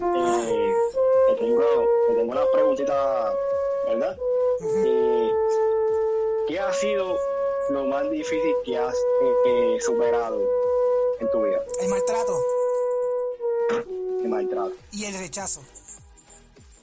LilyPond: \new Staff \with { instrumentName = "horn" } { \time 4/4 \tempo 4 = 130 f'4 ais'4 c''4 ais'4~ | ais'4 c''4 cis''2~ | cis''4 b'4 a'2~ | a'2~ a'16 cis''4.~ cis''16~ |
cis''4.~ cis''16 b'4 ais'8 b'8.~ | b'4~ b'16 ais'4 b'4.~ b'16~ | b'16 cis''4 b'2~ b'8.~ | b'4 ais'4 fis'2 | }